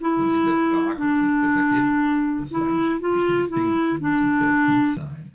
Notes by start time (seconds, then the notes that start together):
0.00 E4
0.95 D4
2.50 E4
3.00 F4
3.48 E4
4.00 D4